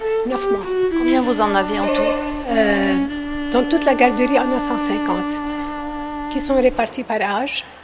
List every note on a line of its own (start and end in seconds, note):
0.00 0.30 A4
0.31 0.62 G4
0.63 0.91 F#4
0.91 1.21 E4
1.21 2.45 D4
2.47 3.08 C#4
3.08 6.79 D4